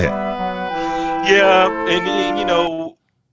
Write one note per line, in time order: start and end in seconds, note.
0.00 0.35 G3
0.00 0.70 B3
0.00 1.33 B4
0.00 0.36 E5
0.37 0.71 F#3
0.37 0.69 F#5
0.69 1.35 E3
0.69 2.02 E4
0.69 1.36 G5
1.35 2.02 A3
1.35 2.35 A4
1.35 2.03 C5
2.02 2.67 D4
2.02 2.67 F4
2.02 2.67 F5
2.35 2.67 B4